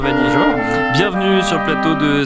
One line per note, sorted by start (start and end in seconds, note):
0.00 1.11 D3
0.00 0.56 D4
0.00 0.55 A#4
0.00 1.09 F5
0.55 1.10 C4
0.55 1.11 A4
1.09 2.22 G3
1.09 1.64 A#3
1.09 2.22 G4
1.09 2.20 D#5
1.64 2.20 C4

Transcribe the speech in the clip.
Vanier. Bonjour. Bienvenue sur le plateau de